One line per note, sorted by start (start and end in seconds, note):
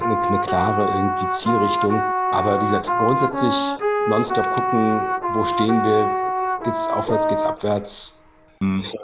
0.00 0.47 F4
0.47 1.42 F#4
1.45 1.89 F4
1.89 2.83 F#4
2.86 3.31 F4
3.31 3.79 C#4
3.79 4.26 G#4
4.29 5.22 F#4
5.22 5.68 F4
5.68 6.61 F#4
6.61 7.08 E4
7.10 7.57 D#4